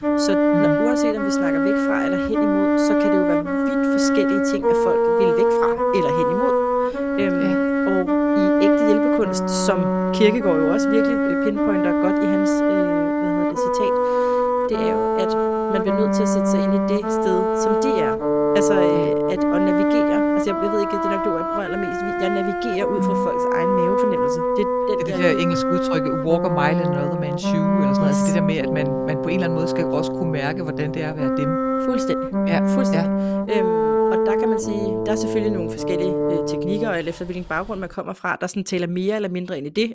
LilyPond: \new Staff \with { instrumentName = "bassoon" } { \time 4/4 \tempo 4 = 52 d'4 cis'4 d'4 cis'4 | ais4 b4 cis'4 d'4 | fis4 cis'4 d'4.~ d'16 b16~ | b8. a4 g4 a4 d16~ |
d8. d'4 e'4 f'4 b16~ | b4.~ b16 c'4 f4 g16~ | g8. c2~ c16 c'4 | g4 a4 a,4 d4 | }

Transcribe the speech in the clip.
Så når, Mhm. uanset om vi snakker væk fra eller hen imod, så kan det jo være vidt forskellige ting, at folk vil væk fra eller hen imod. Øhm, Ja. Og i ægte hjælpekunst, som Kirkegaard jo også virkelig øh, pinpointer godt i hans øh, hvad hedder det, citat, det er jo, at man bliver nødt til at sætte sig ind i det sted, som de er. Altså Ja. øh, at, at navigere, altså jeg, jeg ved ikke, det er nok det ord, jeg bruger allermest, jeg navigerer ud fra Mhm. folks egen mavefornemmelse. Det er den, Det er det der ikke- engelske udtryk, walk a mile in another man's shoe, eller sådan noget. Altså Yes. det der med, at man, man på en eller anden måde skal også kunne mærke, hvordan det er at være dem. Fuldstændig. Ja, Fuldstændig. Ja. Øhm, og der kan man sige, der er selvfølgelig nogle forskellige øh, teknikker, og alt efter hvilken baggrund man kommer fra, der sådan taler mere eller mindre ind i det.